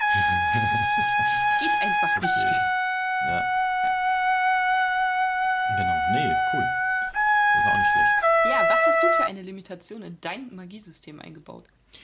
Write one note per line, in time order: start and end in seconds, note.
0.00 2.18 G#5
2.22 7.13 F#5
7.13 8.22 G#5
8.22 9.28 E5